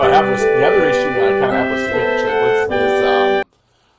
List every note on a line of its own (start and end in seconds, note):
0.00 0.38 G3
0.00 1.92 G4
0.00 1.51 B4
0.00 1.50 D5
0.38 0.77 A3
0.78 1.15 B3
1.15 1.49 G3
1.49 1.88 C4
1.49 2.66 C5
1.49 2.27 E5
1.91 2.29 B3
1.91 2.68 A4
2.28 2.67 A3
2.28 2.66 F#5
2.68 3.43 B3
2.68 3.43 G4
2.68 3.43 D5
2.68 3.43 G5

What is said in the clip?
I have with the other issue I kind of have with spit and Chiclets is um,